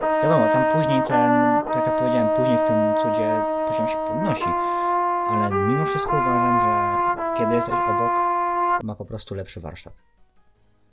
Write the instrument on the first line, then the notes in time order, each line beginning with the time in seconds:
trombone
0.02 D#4
1.09 D4
1.67 D#4
4.40 F4
5.50 G4
6.08 F4
7.17 E4
7.70 F4